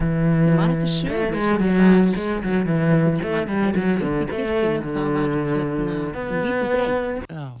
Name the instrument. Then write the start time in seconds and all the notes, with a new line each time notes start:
cello
0.00 E3
1.08 A3
1.33 G#3
1.59 F#3
2.16 G#3
2.43 F#3
2.65 E3
3.23 A3
3.47 G3
3.75 F#3
4.01 D3
4.31 A3
4.81 D3
6.13 B3